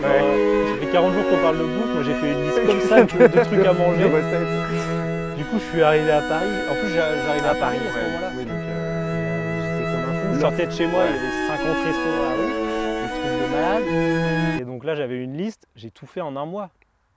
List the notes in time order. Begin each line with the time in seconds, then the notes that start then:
0.00 G#3 D#4 G#4 B4
0.77 A#3 C#4 F#4 C#5
1.52 B3 D#5
2.30 F#4 B4
3.09 E3 G#4 E5
5.37 B3 D#4 F#5
8.47 E3 G#4 E5
10.76 E4 G#5
11.14 D#4 F#4
11.54 C#4 E4 C#5
11.94 B3
12.33 A3 F#5
13.09 B3 D#4 B4
13.84 E3 E4 G#5
14.25 D#4